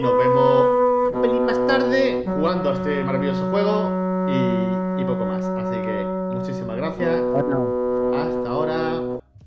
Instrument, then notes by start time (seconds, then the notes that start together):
bassoon
0.00 B3
1.11 B2
2.25 F#3
6.95 B2